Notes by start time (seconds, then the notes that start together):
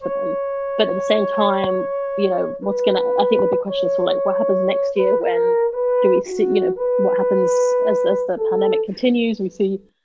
0.00 C#5
2.62 B4
3.67 C#5
4.96 B4
5.21 A#4
5.72 B4
6.26 F#4
6.76 B4
8.37 A4